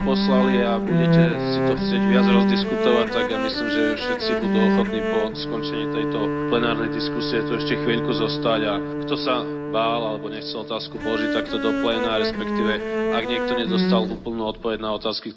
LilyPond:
\new Staff \with { instrumentName = "cello" } { \time 4/4 \tempo 4 = 136 g2 e4 c4 | g2 a4 b8 c'8 | d'4 b8 a8 g4 a4 | d1~ |
d1~ | d1~ | d4 d'4 cis'4 b8 a8 | gis4 a4 b4 fis4 | }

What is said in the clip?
poslali a budete si to chcieť viac rozdiskutovať, tak ja myslím, že všetci budú ochotní po skončení tejto plenárnej diskusie tu ešte chvíľku zostať a kto sa bál alebo nechcel otázku položiť takto do pléna, respektíve ak niekto nedostal úplnú odpoveď na otázky,